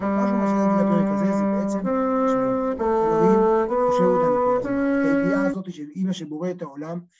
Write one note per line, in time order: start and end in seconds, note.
0.00 1.83 G3
1.83 2.75 C4
2.78 3.67 A3
3.67 4.59 B3
4.63 5.54 C#4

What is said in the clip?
מה שהוא מנסה להגיד בפרק הזה, זה בעצם, תשמעו, אלוהים חושב אותנו כל הזמן. את הידיעה הזאת של אימא שבורא את העולם,